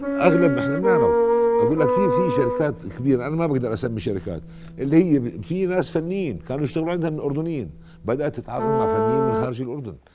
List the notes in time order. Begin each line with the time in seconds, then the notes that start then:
0.00 C#4
0.82 A#3
1.75 B3
2.61 E3
8.57 A3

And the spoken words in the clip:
أغلب إحنا بنعرف أقول لك في في شركات كبيرة أنا ما بقدر أسمي شركات اللي هي في ناس فنيين كانوا يشتغلوا عندها من الاردنيين بدأت تتعاقد مع فنيين من خارج الأردن.